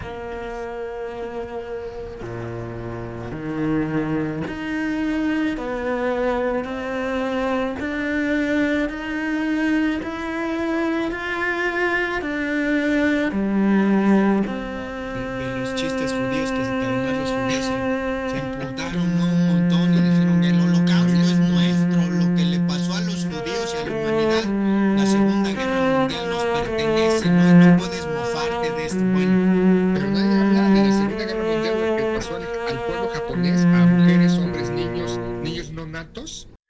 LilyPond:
\new Staff \with { instrumentName = "cello" } { \time 4/4 \tempo 4 = 54 ais2 ais,4 dis4 | dis'4 b4 c'4 d'4 | dis'4 e'4 f'4 d'4 | g4 c'2.~ |
c'4 f2.~ | f4 ais8 a8 g4 c'8 ais8 | a8 f8 ais4 fis4 g4 | a4 ais4 f4 ais,4 | }